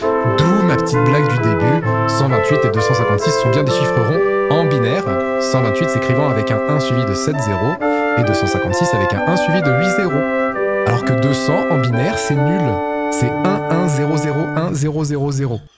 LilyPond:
<<
  \new Staff \with { instrumentName = "trumpet" } { \time 4/4 \tempo 4 = 131 a'2 b'2 | a'4 e''4 d''4 c''4 | d''2. e''4~ | e''1 |
a''4 f''4 g''4 a''4 | g''4 f''4 e''4 d''4 | e''2 g''4 fis''4~ | fis''1 | }
  \new Staff \with { instrumentName = "horn" } { \time 4/4 e'4 a'2 gis'4 | e'4 c''4 b'4 c''4~ | c''4 b'2 c''4~ | c''1 |
e''4 d''4. c''4. | d''2 c''4 b'4 | c''2 a'2~ | a'1 | }
  \new Staff \with { instrumentName = "trombone" } { \time 4/4 c'2 f'4 e'8 d'8 | c'4 a'8 g'8 f'4 e'4 | a'4 g'2.~ | g'1 |
e'4 a'4 g'4 f'4 | d'4 g'2.~ | g'2 e'4 d'4~ | d'1 | }
  \new Staff \with { instrumentName = "tuba" } { \time 4/4 a8 g8 f8 e8 d4 e4 | a,4 a4. gis8 a8 g8 | f4 g2 c'4~ | c'1 |
cis'4 d'4 e'4 f'4 | b2 c'4 g4 | c'2 cis'4 d'4~ | d'4 d2. | }
>>